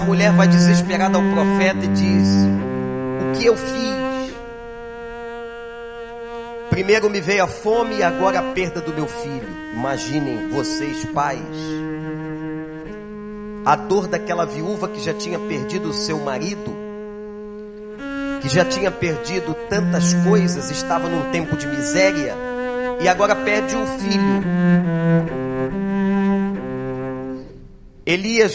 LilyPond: \new Staff \with { instrumentName = "cello" } { \time 4/4 \tempo 4 = 70 f4 g4 g,4 c4 | c'4 ais2.~ | ais4 c'4 ais4 dis'4~ | dis'4 dis2 gis4~ |
gis1~ | gis4 cis'8 c'8 ais4 f4 | c'4 d'4 b4 c'4 | g8 f8 e8 c8 g4 c4 | }